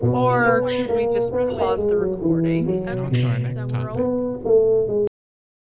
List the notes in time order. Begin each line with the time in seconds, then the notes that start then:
0.01 B2
0.44 B3
0.88 A#3
1.32 B3
1.58 A#3
1.76 G#3
1.99 F#3
2.21 E3
2.66 F#3
3.10 B2
3.95 B3
4.44 A3
4.87 G#3